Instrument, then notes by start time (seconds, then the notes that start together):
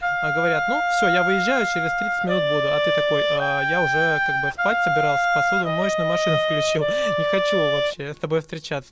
clarinet
0.01 F5
2.27 D5
3.39 G5
4.57 F5
5.64 D#5
6.79 D5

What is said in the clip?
а, говорят, ну все, я выезжаю, через 30 минут буду, а ты такой, «А, я уже уже как бы спать собирался, посуду моечную машину включил. Не хочу вообще с тобой встречаться.